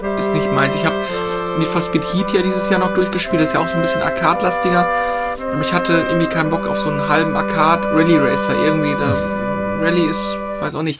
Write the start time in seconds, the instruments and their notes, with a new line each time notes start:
0.00 bassoon G3, clarinet G4, oboe C5, flute E5
1.06 bassoon F3, clarinet A4, flute D5
2.15 bassoon G3, clarinet G4, oboe B4
3.22 bassoon C4, oboe C5, flute E5
4.29 bassoon B3, oboe D5, flute F5
5.36 bassoon C4, oboe C5, flute D#5
6.42 bassoon G3, oboe B4, flute D5